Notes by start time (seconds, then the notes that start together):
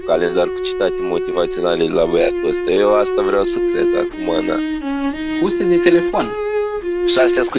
0.00 F#4
2.04 F4
2.73 F#4
3.41 F4
4.12 D#4
4.81 C#4
5.13 D#4
5.47 F4
6.13 G#4
6.81 F4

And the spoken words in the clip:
calendar cu citate motivaționale la băiatul ăsta. Eu asta vreau să cred acum, na. Huse de telefon. Și astea cu